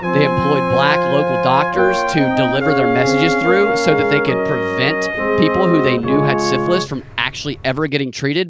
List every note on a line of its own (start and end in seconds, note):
0.00 1.71 F3
0.00 0.87 C4
0.00 1.71 C5
0.00 1.73 G#5
0.87 2.15 F4
1.71 2.17 A#3
1.71 2.14 C#5
1.71 2.60 G5
2.16 2.60 C4
2.16 2.59 D#4
2.16 2.56 D#5
2.56 5.16 C#4
2.56 3.02 C#4
2.56 3.42 G#4
2.56 4.28 F5
3.05 3.44 C4
3.44 3.86 A#3
3.44 5.14 A#4
3.86 4.28 G#3
4.28 5.13 F#3
4.28 5.99 D#5
5.14 6.03 G#3
5.14 6.01 C4
5.14 5.57 G#4
5.58 6.01 F#4
6.01 6.89 C#3
6.01 6.87 G#3
6.01 6.87 F4
6.01 6.89 C#5